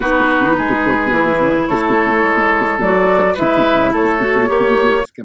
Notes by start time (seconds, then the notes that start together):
0.00 B3 D#4 F#4 B4
0.57 G#3 G#4
1.11 E3 E4
1.66 A3 A4 C#5
2.22 G#3
2.80 F#3 F#4 D5
3.34 G#3 E4 B4 E5
3.92 A3 A4 C#5
4.19 F#4
4.46 A#3 G4 C#5